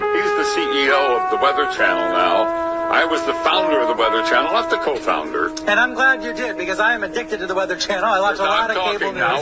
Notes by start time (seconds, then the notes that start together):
0.00 G#4
0.89 F#4
1.77 E4
3.53 D#4
4.01 E4
4.88 D#4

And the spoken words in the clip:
He's the CEO of the Weather Channel now. I was the founder of the Weather Channel, not the co-founder. And I'm glad you did because I am addicted to the Weather Channel. I watch a lot of talking cable news. now.